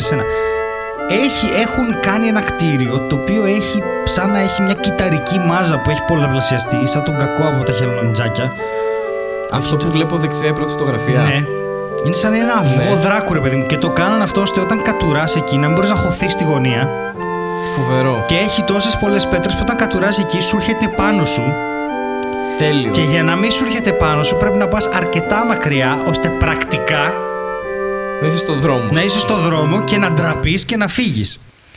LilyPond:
<<
  \new Staff \with { instrumentName = "trumpet" } { \time 4/4 \tempo 4 = 63 e''4 f''4 g''4 e''4~ | e''8 f''8 g''4 a''8 g''8 fis''4 | e''2 d''2~ | d''4 g''4 e''8 d''8 c''4 |
f''4 g''4 a''4 g''4~ | g''4 a''4 f''4 g''4 | e''2 f''4 e''4 | dis''8 d''2~ d''8 c''4 | }
  \new Staff \with { instrumentName = "horn" } { \time 4/4 cis''4 d''2 c''4~ | c''4 d''4 e''4 d''4~ | d''4 cis''4 a'2 | b'8 c''8 d''4 c''4 g'4 |
c''4 ais'4 a'4 d''4 | c''8 ais'8 a'2 g'4~ | g'8 a'8 b'4 a'4 g'4 | c''2 b'4 g'4 | }
  \new Staff \with { instrumentName = "trombone" } { \time 4/4 a'2 g'2 | a'4 g'8 fis'8 e'4 fis'8 a'8 | b'8 e'8 a'8 g'8 fis'2 | g'2~ g'8 f'8 e'8 d'8 |
c'4 d'8 e'8 f'2 | e'2 d'2 | c'4 b4 c'8 d'8 e'4 | a'4 g'4. f'8 e'4 | }
  \new Staff \with { instrumentName = "tuba" } { \time 4/4 a4 d'8 c'8 b4 c'4 | b8 a8 b4 cis'4 d'4 | g4 a4 d2 | g8 a8 b8 g8 c'4 ais4 |
a4 g4 f4 ais4 | c'4 cis'4 d'4 b4 | c'4 gis4 a8 b8 c'4 | fis4 g2 c4 | }
>>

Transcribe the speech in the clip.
σε σένα έχει, έχουν κάνει ένα κτίριο το οποίο έχει σαν να έχει μια κυταρική μάζα που έχει πολλαπλασιαστεί, σαν τον κακό από τα χελονοντζάκια. Αυτό που βλέπω δεξιά, η πρώτη φωτογραφία. Ναι. Είναι σαν ένα αυγό ναι. δράκου, ρε παιδί μου. Και το κάναν αυτό ώστε όταν κατουράς εκεί να μην μπορείς να χωθείς στη γωνία. Φοβερό. Και έχει τόσες πολλές πέτρες που όταν κατουράς εκεί σου έρχεται πάνω σου. Τέλειο. Και για να μην σου έρχεται πάνω σου πρέπει να πας αρκετά μακριά ώστε πρακτικά. Να είσαι στο δρόμο. Να είσαι στο δρόμο και να ντραπείς και να φύγεις.